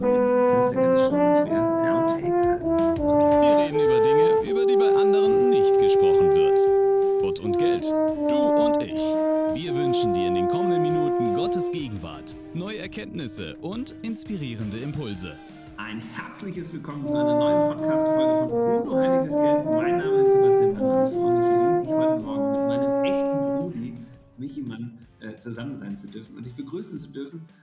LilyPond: \new Staff \with { instrumentName = "horn" } { \time 4/4 \tempo 4 = 81 b4 c'8 d'8 e'4 f'8 e'8 | d'4 a'4 g'2~ | g'2 f'8 dis'8 d'4 | dis'4 f'2. |
dis'1~ | dis'2. d'4 | dis'4 ais8 c'8 d'8 dis'16 f'16 g'4 | c'8 f'4 dis'8 cis'2 | }